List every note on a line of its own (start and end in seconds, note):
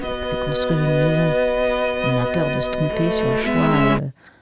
0.00 2.89 B3
0.00 3.44 F#4
0.00 3.99 B4
0.00 3.44 D#5
2.91 3.45 A3
3.44 3.99 G#3
3.44 3.70 B3
3.44 3.99 E5
3.70 3.98 C#4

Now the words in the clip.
fait construire une maison. On a peur de se tromper sur le choix, euh,